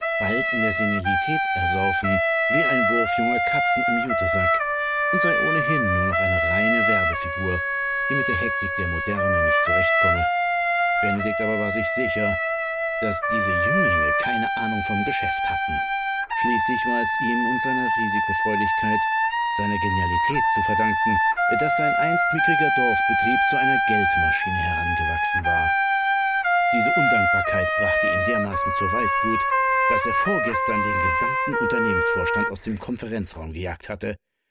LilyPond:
\new Staff \with { instrumentName = "trumpet" } { \time 4/4 \tempo 4 = 59 e''4 g''4 e''4 f''4 | e''8 d''4. e''4 cis''4~ | cis''4 d''8 e''8 f''4 e''4~ | e''4 d''4 g''2 |
a''2. ais''4 | a''4 f''4 g''2 | gis''4 g''4 f''4 dis''4 | cis''4 c''8 cis''16 dis''16 c''4 ais'4 | }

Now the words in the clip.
bald in der Senilität ersaufen, wie ein Wurf junger Katzen im Jutesack, und sei ohnehin nur noch eine reine Werbefigur, die mit der Hektik der Moderne nicht zurechtkomme. Benedikt aber war sich sicher, dass diese Jünglinge keine Ahnung vom Geschäft hatten. Schließlich war es ihm und seiner Risikofreudigkeit, seiner Genialität zu verdanken, dass sein einst mickriger Dorfbetrieb zu einer Geldmaschine herangewachsen war. Diese Undankbarkeit brachte ihn dermaßen zur Weißglut, dass er vorgestern den gesamten Unternehmensvorstand aus dem Konferenzraum gejagt hatte,